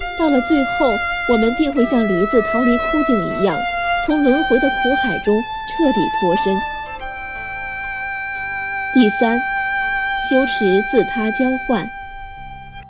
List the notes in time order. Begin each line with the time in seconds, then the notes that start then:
0.00 F5
1.76 E5
3.50 F5
4.09 G5
5.24 A5
6.99 G5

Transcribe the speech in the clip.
到了最后，我们定会像驴子逃离枯井一样，从轮回的苦海中彻底脱身。第三。修持自他交换，